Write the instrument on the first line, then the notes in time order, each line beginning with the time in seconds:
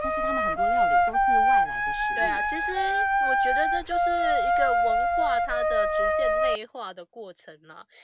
flute
0.00 D#5
0.56 F5
1.13 G5
1.64 G#5
2.73 G5
3.89 F5
5.48 D#5